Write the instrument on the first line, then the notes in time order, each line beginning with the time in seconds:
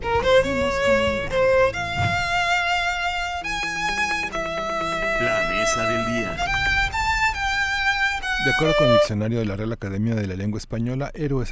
violin
0.02 A#4
0.22 C5
0.43 C#5
1.29 C5
1.73 F5
3.43 G#5
4.32 E5
6.37 F5
6.46 G5
6.92 A5
7.34 G5
8.22 F#5
8.64 D5